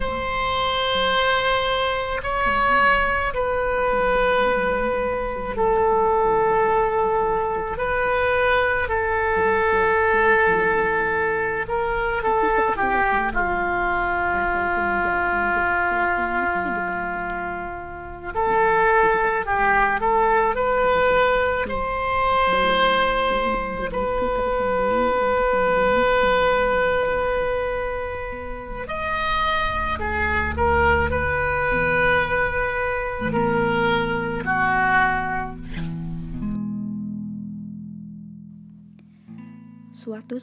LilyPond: \new Staff \with { instrumentName = "oboe" } { \time 4/4 \tempo 4 = 54 c''2 cis''4 b'4~ | b'4 a'2 b'4 | a'2~ a'8 ais'8 a'8 g'8 | f'1~ |
f'8 a'4 g'8 a'8 b'4 c''8~ | c''4. b'2~ b'8~ | b'2 dis''4 gis'8 ais'8 | b'2 ais'4 fis'4 | }